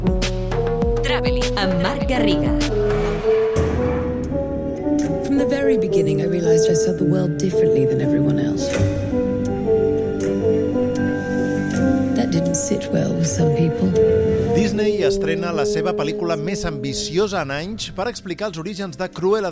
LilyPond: \new Staff \with { instrumentName = "tuba" } { \time 4/4 \tempo 4 = 112 fis4 ais4 b4 cis'4 | d'4 gis4 a4 b4 | cis'4 d'8 cis'8 b8 a8 g4 | a4 d4 a4 d'4 |
cis'4 b4 a4 g8 a8 | b2 c'4 cis'4~ | cis'4 ais4 a4 ais8 gis8 | g4 gis2. | }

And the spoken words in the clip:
Traveling. Amb Marc Garriga. From the very beginning, I realized I saw the world differently than everyone else. Didn't sit well with some people. Disney estrena la seva pel·lícula més ambiciosa en anys per explicar els orígens de Cruella